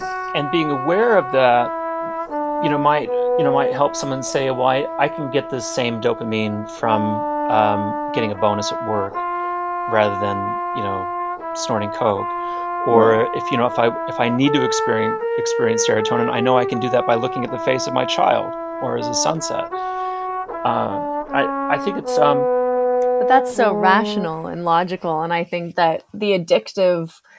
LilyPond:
\new Staff \with { instrumentName = "trombone" } { \time 4/4 \tempo 4 = 79 fis'2 e'4 d'4 | b4 e'2.~ | e'4 d'2 e'4 | f'2. e'4 |
f'2 e'4 a'4 | ais'4 a'8 g'8 fis'4 e'4~ | e'4 d'8 e'8 fis'4 e'8 d'8 | cis'4 b2 gis4 | }